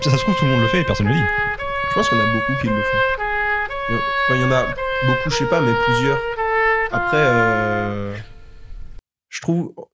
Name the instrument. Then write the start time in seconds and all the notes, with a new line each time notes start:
oboe
0.00 C5
1.04 G#4
1.58 C#5
2.65 C5
3.18 G#4
3.69 C#5
4.76 C5
5.30 A#4
6.36 A4
6.90 F4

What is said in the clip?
Ça se trouve, tout le monde le fait et personne ne le dit. Je pense qu'il y en a beaucoup qui le font. Il y en- Enfin, il y en a beaucoup, je sais pas, mais plusieurs. Après, euh, je trouve.